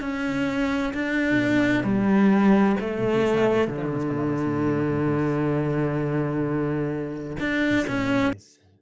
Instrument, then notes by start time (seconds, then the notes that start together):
cello
0.00 C#4
0.93 D4
1.83 G3
2.80 A3
3.67 D3
7.39 D4
7.87 C#4